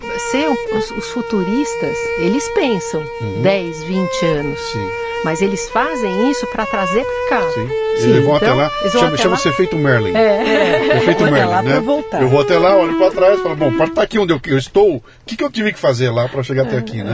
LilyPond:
\new Staff \with { instrumentName = "violin" } { \time 4/4 \tempo 4 = 137 ais'4. a'8 ais'2~ | ais'1~ | ais'4 c''4 ais'2~ | ais'4 b'2 cis''4 |
b'4. a'4. d''4~ | d''4 cis''4 a'2~ | a'1 | gis'4 e'4 fis'4 e'4 | }